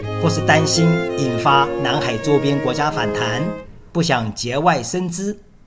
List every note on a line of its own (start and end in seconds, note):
0.00 0.72 G#2
0.00 1.48 C4
0.00 0.37 G#4
0.00 0.75 D#5
0.37 0.72 F#4
0.72 1.45 A3
0.72 2.17 F4
0.72 1.09 F5
1.09 1.45 D#5
1.47 2.20 A#3
1.47 2.17 C#4
1.47 2.91 C#5
2.17 2.90 D#3
2.17 3.62 D#4
2.17 2.91 A#4
2.90 3.62 G#3
2.90 3.64 G#4
2.90 3.66 C5